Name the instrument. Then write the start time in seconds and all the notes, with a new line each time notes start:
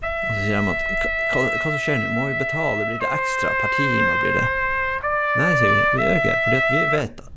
trumpet
0.02 E5
3.00 C5
5.02 D5
5.97 E5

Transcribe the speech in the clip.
Og så sier de at hva, hva som skjer nå, må vi betale, blir det ekstra per time? Blir det Nei, sier vi, vi gjør ikke det. Fordi vi vet